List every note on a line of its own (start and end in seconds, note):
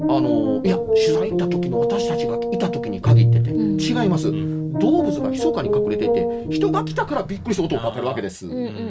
0.00 0.21 D#4
0.21 0.43 D4
0.43 0.64 C4
0.64 0.86 A#3
0.86 1.29 A3
1.30 1.71 F3
1.71 3.01 A#3
3.05 3.46 A#2
3.46 4.74 D#3
4.74 4.95 D#4
4.98 5.18 D4
5.18 5.38 C4
5.38 5.60 A#3
5.64 6.03 G#3
6.03 6.45 A#3
6.45 6.88 D#3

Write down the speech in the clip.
あのーいや、取材行った時の私たちがいた時に限ってて、うん。違います、ん。動物が密かに隠れていて、人が来たからびっくりして音を立てるわけです。